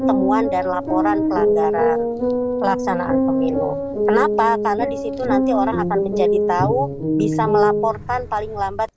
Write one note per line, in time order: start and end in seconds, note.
0.00 0.42 C4
0.42 0.86 C#4
0.87 1.31 D#4
1.35 1.77 G#3
1.77 2.19 A#3
2.19 3.07 B3
3.07 3.51 C4
3.52 3.94 C#4
3.94 4.78 G#3
4.78 5.22 C#4
5.27 5.71 C4
5.72 5.93 F3
5.93 6.11 G3
6.11 6.55 G#3
6.59 6.99 C#3
6.99 7.43 D#3
7.44 7.88 G#3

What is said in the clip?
temuan dan laporan pelanggaran pelaksanaan pemilu. Kenapa? Karena di situ nanti orang akan menjadi tahu bisa melaporkan paling lambat